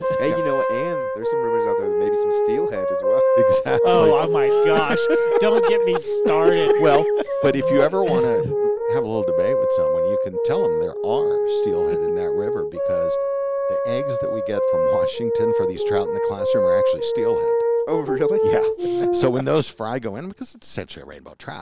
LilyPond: \new Staff \with { instrumentName = "horn" } { \time 4/4 \tempo 4 = 99 c''2 ais'4 gis'4~ | gis'8 cis''8 c''4 ais'4 gis'4 | ais'2 gis'2 | cis''8 c''8 ais'4 gis'8 ais'8 c''4~ |
c''4 ais'4 gis'2~ | gis'4 cis''2. | c''4 ais'4 gis'8 ais'8 c''4 | ais'4. a'16 g'16 a'4 f'4 | }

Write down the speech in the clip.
Hey, you know what? And there's some rumors out there that maybe some steelhead as well. Exactly. oh, oh my gosh! Don't get me started. well, but if you ever want to have a little debate with someone, you can tell them there are steelhead in that river because the eggs that we get from Washington for these trout in the classroom are actually steelhead. Oh, really? Yeah. So when those fry go in, because it's essentially a rainbow trout.